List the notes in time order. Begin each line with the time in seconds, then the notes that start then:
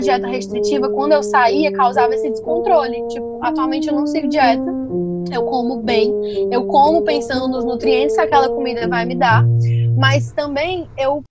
0.00 G3
0.49 G#3
1.46 G3
1.94 A3
2.46 A#3
3.42 D#4
3.87 D4
4.40 C4
4.89 F3
5.34 A#3
5.87 G#3
6.33 G3
6.84 G#3
7.06 A#3
7.32 C4
7.55 A#3
7.82 A3
8.31 A#3
8.81 F3
9.28 A#2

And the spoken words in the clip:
dieta restritiva, quando eu saía, causava esse descontrole. Tipo, atualmente eu não sigo dieta, eu como bem, eu como pensando nos nutrientes que aquela comida vai me dar, mas também eu